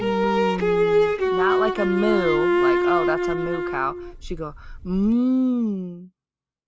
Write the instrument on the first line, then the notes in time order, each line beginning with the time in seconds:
violin
0.00 A#4
0.60 G#4
1.19 F#4
1.75 F4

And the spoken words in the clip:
moo. Not like a moo, like, oh, that's a moo cow. She go, moo.